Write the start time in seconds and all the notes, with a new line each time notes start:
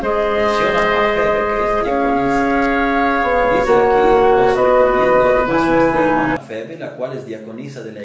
0.00 G#3 G#4 C5 D#5
1.84 C#4 C#5 F5
3.22 B3
3.64 A#3 F#4 F#5
4.55 B3 B4 D#5
5.46 E3 E4 G#5
5.93 D#4